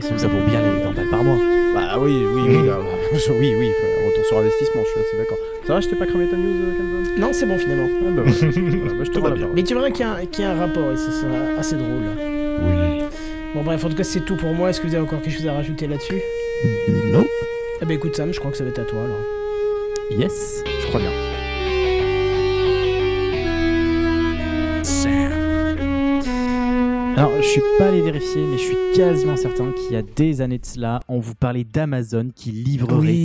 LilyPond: \new Staff \with { instrumentName = "viola" } { \time 4/4 \tempo 4 = 64 d'4 f'4 g'4 a'4~ | a'2 f'2~ | f'2. dis'4~ | dis'4 d'4 dis'2~ |
dis'4 ais'2 gis'4~ | gis'2. fis'4~ | fis'4 e'4 dis'8 cis'8 dis'8 cis'8 | b4 gis'4 fis'2 | }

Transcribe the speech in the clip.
Ça vaut bien les 20 balles par mois. Bah oui, oui, oui, là, bah, oui, oui. Retour sur investissement, je suis assez d'accord. Ça va, je t'ai pas cramé ta news, Kenton? Non c'est bon finalement Ah bah voilà. Voilà, bah, je te la parole. mais tu verras qu'il y, a un- qu'il y a un rapport et ça sera assez drôle Oui. bon bref en tout cas c'est tout pour moi est-ce que vous avez encore quelque chose à rajouter là-dessus? Nope. eh ben écoute Sam je crois que ça va être à toi alors Yes, je crois bien. Sam. Alors, je suis pas allé vérifier, mais je suis quasiment certain qu'il y a des années de cela, on vous parlait d'Amazon qui livrerait Oui.